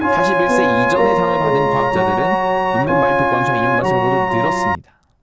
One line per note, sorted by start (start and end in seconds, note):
0.00 0.47 C#4
0.00 1.93 F4
0.00 4.75 C#5
0.00 0.95 G#5
0.47 0.95 B3
0.95 1.42 A#3
0.95 2.86 A#5
1.42 1.90 G#3
1.92 2.87 F#3
1.92 2.87 F#4
2.87 3.82 C#4
2.87 3.81 F4
2.87 3.82 G#5
3.81 4.75 F#3
3.81 4.28 F#4
3.81 4.75 A#5
4.28 4.75 F4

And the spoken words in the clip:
41세 이전에 상을 받은 과학자들은 논문 발표 건수와 인용 건수가 모두 늘었습니다.